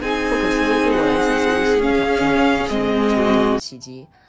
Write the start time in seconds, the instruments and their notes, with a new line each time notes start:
0.00 cello C4, viola D#4, violin G#4 G#5
0.92 violin F#5
1.78 cello C#4, viola C#4, violin F5
2.69 cello G#3, viola C4, violin D#5
3.15 violin F#4